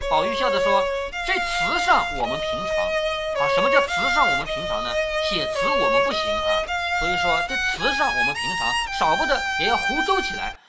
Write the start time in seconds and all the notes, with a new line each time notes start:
0.01 C#5
1.12 F5
2.24 D#5
3.35 C#5
3.87 F5
4.46 D#5
5.55 C#5
6.10 D#5
6.67 F5
7.48 F#5
7.79 G#5
8.35 A#5
8.87 G5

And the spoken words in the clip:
宝玉笑着说：“这词上我们平常。好，什么叫词上我们平常呢？写词我们不行啊。所以说这词上我们平常，少不得也要胡诌起来。